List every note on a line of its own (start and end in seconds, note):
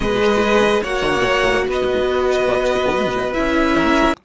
0.00 0.81 G#3
0.00 0.84 G#4
0.00 0.82 B4
0.00 0.83 D#5
0.82 1.66 A#3
0.82 3.33 F#4
0.82 1.65 C#5
0.82 1.67 F#5
1.66 3.33 B3
1.66 3.76 B4
1.66 3.33 D#5
3.33 4.14 C#4
3.33 4.14 E4
3.33 4.14 E5
3.76 4.14 A#4